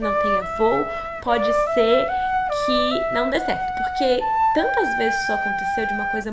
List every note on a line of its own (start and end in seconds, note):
0.01 0.41 D5
0.41 1.24 E5
1.26 1.66 D5
1.66 2.08 E5
2.08 2.49 F#5
2.49 2.90 D5
2.90 3.32 E5
3.35 4.18 F#5
4.19 4.57 A5
4.57 6.24 G5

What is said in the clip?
não tenha voo, pode ser que não dê certo. Porque tantas vezes isso aconteceu de uma coisa